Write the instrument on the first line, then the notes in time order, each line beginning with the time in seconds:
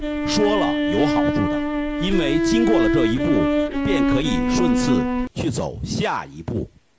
viola
0.00 D4
2.10 E4
3.17 D4
3.71 C#4
4.23 B3